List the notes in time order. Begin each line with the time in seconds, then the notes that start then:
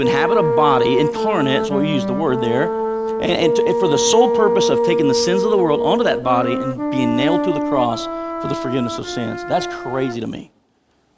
0.00 A#3
1.12 A3
1.68 G3
2.25 A3
3.38 A#3
6.22 C4
6.76 D4
7.88 E4
9.02 F4